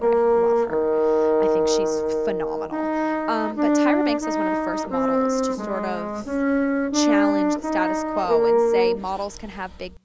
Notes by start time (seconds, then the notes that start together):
0.00 A#3
0.68 D#3
2.70 D#4
3.55 D4
4.20 D#4
4.90 C4
5.56 G#3
6.24 C#4
6.91 D4
7.62 D#4
8.27 A#3